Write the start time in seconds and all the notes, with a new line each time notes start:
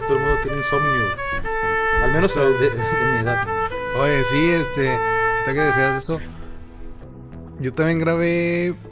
0.00 A4
0.47 D5
1.16 C#5
1.44 A4
2.28 B4
2.77 A4
3.24 G4
3.46 A4
3.70 B4
4.85 A4
5.56 G4